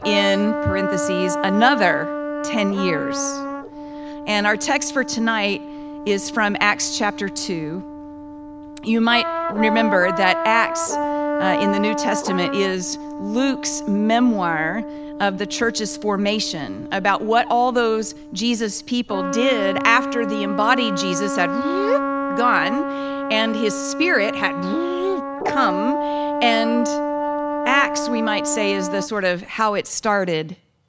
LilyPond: \new Staff \with { instrumentName = "trombone" } { \time 4/4 \tempo 4 = 66 d'2. cis'4 | d'1~ | d'2 e'8 d'8 e'4 | d'4. cis'8 d'2~ |
d'1~ | d'4 cis'2.~ | cis'1 | d'1 | }